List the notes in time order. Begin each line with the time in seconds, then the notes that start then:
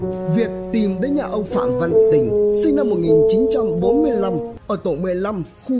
0.00 F#3
1.50 B3
1.90 A3
2.25 G#3
3.06 A3
3.81 A#3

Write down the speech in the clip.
Việt tìm đến nhà ông Phạm Văn Tình sinh năm 1945 ở tổ 15 khu